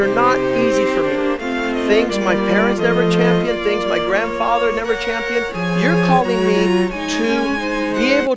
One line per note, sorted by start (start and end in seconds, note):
0.00 0.68 C3
0.00 1.03 D#4
0.00 1.38 G4
0.00 1.39 C5
0.68 1.03 C4
1.03 1.38 A#3
1.03 1.37 D4
1.38 2.07 A3
1.38 2.06 C4
1.38 4.84 F4
1.38 1.73 F5
1.73 2.07 D#5
2.06 2.77 G3
2.06 2.75 A#3
2.06 2.78 D5
2.77 3.45 F3
2.77 3.46 A3
2.77 3.46 D#5
3.45 5.51 A#3
3.45 4.83 A#3
3.45 4.14 D5
4.14 4.82 C#5
4.83 5.52 A#4
4.83 7.59 C#5
4.83 5.53 F#5
5.52 6.21 F3
5.52 6.21 G#4
5.52 6.22 G#5
6.21 6.90 F#3
6.21 6.54 F#4
6.21 6.91 A#5
6.54 6.89 F4
6.91 8.27 G#3
6.91 7.26 D#4
6.91 7.94 G#5
7.26 7.57 C#4
7.57 8.26 D#4
7.57 8.27 C5
7.94 8.27 F#5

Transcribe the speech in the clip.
are not easy for me. Things my parents never championed, things my grandfather never championed. You're calling me to be able